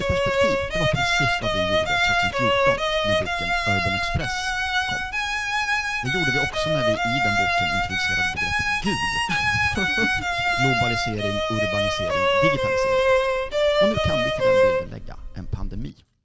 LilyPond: \new Staff \with { instrumentName = "violin" } { \time 4/4 \tempo 4 = 129 cis''4. dis''8 f''4 dis''4 | f''4 cis''4 dis''4 f''4~ | f''4 fis''2 gis''4~ | gis''4 fis''4 dis''4 f''4~ |
f''4 fis''4 gis''4 ais''4 | gis''4 fis''4 f''2 | dis''2 cis''4 c''4~ | c''4 d''4 dis''4 c''4 | }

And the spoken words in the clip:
i perspektiv, det var precis vad vi gjorde 2014 när boken Urban Express kom. Det gjorde vi också när vi i den boken introducerade begreppet Gud. Globalisering, urbanisering, digitalisering. Och nu kan vi till den bilden lägga en pandemi.